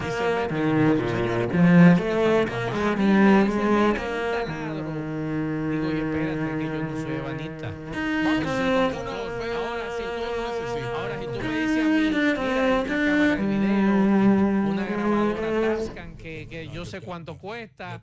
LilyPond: \new Staff \with { instrumentName = "cello" } { \time 4/4 \tempo 4 = 121 ais4 dis4 ais,4 f4 | a4 ais8 gis8 g4 gis4 | ais4 dis2.~ | dis1 |
dis'4 c'4 ais2~ | ais2. dis'4~ | dis'8 d'8 c'4 d'4 g4~ | g2 gis4 a4 | }